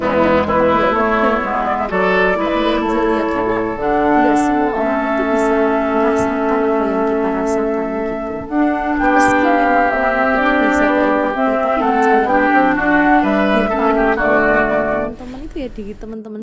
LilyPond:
<<
  \new Staff \with { instrumentName = "flute" } { \time 4/4 \tempo 4 = 127 e'4 b'4 cis''4. d''16 e''16 | d''2 cis''2 | fis''2 e''2~ | e''1~ |
e''2 fis''4 g''4 | f''4 e''4 d''2 | e''4 fis''4 g''4 fis''4 | e''2 d''2 | }
  \new Staff \with { instrumentName = "oboe" } { \time 4/4 b4 e'2. | a'4 b'4 a'2~ | a'1~ | a'1~ |
a'2. g'4~ | g'1~ | g'4 a'4 g'4 fis'4 | b'4 a'8 g'8 fis'2 | }
  \new Staff \with { instrumentName = "clarinet" } { \time 4/4 gis2 a4 b4 | fis'4 e'2. | d'2 cis'2~ | cis'1~ |
cis'2 d'2~ | d'4 c'4 d'2 | c'2 d'2~ | d'4 cis'4 a2 | }
  \new Staff \with { instrumentName = "bassoon" } { \time 4/4 e,4 e4 a4 gis4 | fis4 gis4 a4 a,4 | d2 a2~ | a1~ |
a2 d'4 b4~ | b4 c'2 b4 | c'4 a4 b8 c'8 d'4 | g4 a4 d2 | }
>>